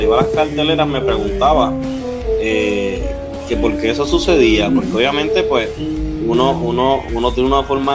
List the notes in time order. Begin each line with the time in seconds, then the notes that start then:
0.00 A3
0.48 D3
0.99 G3
1.52 C4
2.01 B3
2.23 A3
2.49 B3
3.00 C#4
3.51 D4
4.25 G#3
4.53 E3
4.77 F#3
5.01 G#3
5.25 A3
5.77 D#3
6.26 E3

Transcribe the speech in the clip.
iba a las carteleras me preguntaba eh, que por qué eso sucedía, porque obviamente pues uno, uno, uno tiene una forma